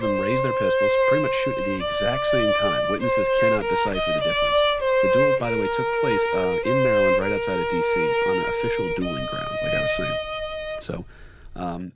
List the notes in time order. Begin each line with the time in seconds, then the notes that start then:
0.00 C5
1.79 D5
2.99 C5
3.60 A#4
3.93 D#5
4.20 D5
4.79 C5
5.43 A#4
6.63 C5
7.20 A#4
9.01 D#5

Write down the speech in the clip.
them raise their pistols, pretty much shoot at the exact same time. Witnesses cannot decipher the difference. The duel, by the way, took place uh, in Maryland, right outside of D.C., on official dueling grounds, like I was saying. So, um,